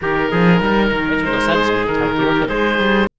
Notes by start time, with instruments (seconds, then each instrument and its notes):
0.01 cello D#3, viola D#4, trumpet G4, oboe A#4
0.31 cello F3, trumpet G#4
0.60 cello G3, trumpet A#4
0.91 cello D#3
1.24 cello G#3, oboe C5
1.54 trumpet G#4
1.87 cello D#3, oboe A#4
2.17 trumpet G4
2.48 cello G#3, trumpet G#4, oboe C5
2.78 cello G3